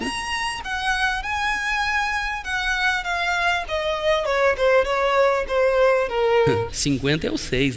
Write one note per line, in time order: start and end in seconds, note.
0.00 0.61 A#5
0.64 1.22 F#5
1.22 2.43 G#5
2.43 3.03 F#5
3.03 3.64 F5
3.68 4.25 D#5
4.25 4.56 C#5
4.57 4.84 C5
4.84 5.45 C#5
5.48 6.08 C5
6.08 6.69 A#4